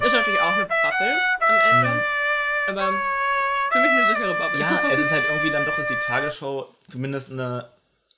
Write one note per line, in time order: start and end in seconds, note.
0.00 0.68 D5
0.69 0.91 E5
0.91 1.37 F#5
1.40 1.83 E5
1.83 2.75 D5
2.79 3.70 C#5
3.70 4.14 E5
4.14 6.34 D5